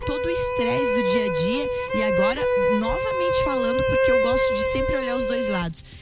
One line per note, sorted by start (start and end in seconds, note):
0.01 1.88 B4
1.88 2.35 C5
2.37 2.82 B4
2.82 5.62 C5